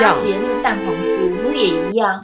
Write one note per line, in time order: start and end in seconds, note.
0.00 0.66 B3
0.00 0.66 D4
0.00 0.64 G#4
0.00 0.64 B4
0.64 1.29 C4
0.64 1.30 E4
0.64 1.28 A4
0.64 1.30 A4
1.29 1.92 B3
1.29 1.92 D4
1.29 1.92 G#4
1.29 1.92 B4